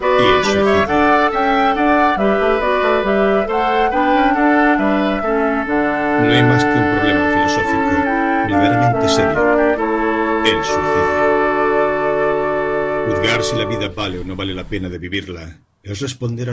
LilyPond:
<<
  \new Staff \with { instrumentName = "flute" } { \time 4/4 \tempo 4 = 138 d''4 d'16 d''16 e''8 fis''4 g''4 | fis''4 e''4 d''4 e''4 | fis''4 g''4 fis''4 e''4~ | e''4 fis''2.~ |
fis''8 a''2 g''4 f''8~ | f''8 e''4 d''4 cis''4.~ | cis''8 d''2.~ d''8~ | d''1 | }
  \new Staff \with { instrumentName = "oboe" } { \time 4/4 b'4. cis''8 d''4 e''4 | d''4 b'2. | c''4 b'4 a'4 b'4 | a'1~ |
a'1~ | a'4 g'8 f'8 g'8 a'4.~ | a'1~ | a'1 | }
  \new Staff \with { instrumentName = "clarinet" } { \time 4/4 fis'4 g'4 a'2~ | a'4 g'4 fis'4 g'4 | a'4 d'2. | cis'4 d'2.~ |
d'4. e'8 d'8 e'4 d'8~ | d'8 cis'4 d'4 e'4.~ | e'8 fis'2.~ fis'8~ | fis'1 | }
  \new Staff \with { instrumentName = "bassoon" } { \time 4/4 b4 g4 d'4 cis'4 | d'4 g8 a8 b8 a8 g4 | a4 b8 cis'8 d'4 g4 | a4 d2. |
d'4. cis'2 d'8~ | d'8 a4 ais4 a4.~ | a8 d2.~ d8~ | d1 | }
>>